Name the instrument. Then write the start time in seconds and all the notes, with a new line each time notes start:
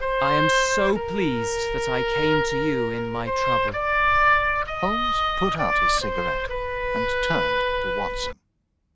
oboe
0.00 C5
0.94 A#4
3.25 C5
3.73 D5
4.67 D#5
5.58 D5
6.01 C5
6.49 B4